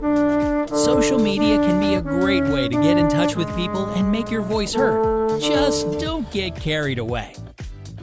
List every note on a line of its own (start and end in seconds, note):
0.00 0.67 D4
0.69 1.35 D3
1.35 2.02 D4
2.04 2.71 C#4
2.71 3.34 D4
3.34 4.69 G#3
4.72 5.39 A3
5.39 6.06 D3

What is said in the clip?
Social media can be a great way to get in touch with people and make your voice heard. Just don't get carried away.